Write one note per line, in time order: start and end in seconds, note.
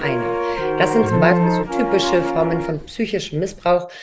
0.00 0.57 A#3
0.00 0.56 F4
0.00 1.10 A#4
0.00 0.55 C#5
0.55 1.10 D#3
0.55 1.11 F#4
0.55 1.65 C5
1.10 1.63 F3
1.10 1.39 F4
1.10 1.65 A4
1.39 1.64 D#4
1.63 2.74 A#3
1.63 2.75 C#4
1.63 2.78 F4
1.63 2.76 A#4